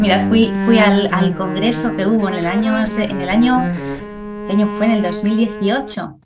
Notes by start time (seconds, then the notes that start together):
0.00 G2
0.43 G3
1.10 F3
1.31 D#3
2.21 G#3
2.43 A#3
2.63 C4
2.86 G#3
3.08 C#3
3.32 D#3
3.56 F3
3.76 C#3
3.98 G#3